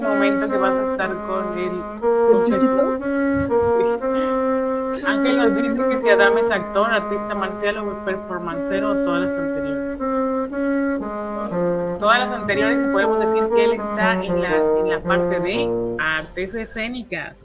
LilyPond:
\new Staff \with { instrumentName = "bassoon" } { \time 4/4 \tempo 4 = 120 cis'4 c'4 gis2 | ais4 c'4 cis'4 ais4 | c'2 cis'4. c'8 | ais4 gis2.~ |
gis4 cis'2. | c'4 cis'4 gis4 f4 | gis4 cis'4 a4 ais8 gis8 | fis8 f8 dis4 f4 ais,4 | }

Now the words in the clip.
momento que vas a estar con él. ¿Con, con Chuchito? Sí. Ángel nos dice que si Adam es actor, artista marcial o performancero o todas las anteriores. Todas las anteriores y podemos decir que él está en la, en la parte de artes escénicas,